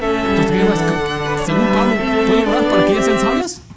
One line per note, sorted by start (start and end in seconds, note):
0.00 0.24 A3
0.00 0.49 C#4
0.00 1.23 A4
0.00 0.49 E5
0.27 0.49 G3
0.49 0.73 F#3
0.49 1.95 D4
0.49 1.47 F#5
0.75 0.99 E3
0.99 1.48 D3
1.25 1.37 B4
1.38 1.47 C#5
1.47 1.95 G3
1.47 1.95 B4
1.47 2.45 E5
1.95 2.43 A3
1.95 2.45 C4
1.95 2.70 A4
2.44 2.91 B3
2.44 2.94 D4
2.44 2.93 D5
2.70 3.42 G4
2.91 3.40 C4
2.91 3.42 C4
2.91 3.42 E5